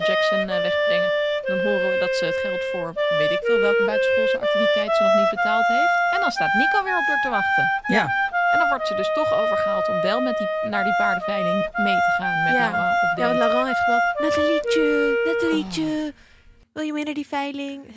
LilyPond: \new Staff \with { instrumentName = "clarinet" } { \time 4/4 \tempo 4 = 123 dis''4 d''2 c''4~ | c''2 d''4 ais'4 | c''4 d''4 e''4 f''4~ | f''4 g''4 gis''4 g''4 |
gis''8 g''8 f''4 dis''2~ | dis''2 f''4 dis''4 | f''4 g''4 f''4 dis''4 | f''4 d''4 ais'2 | }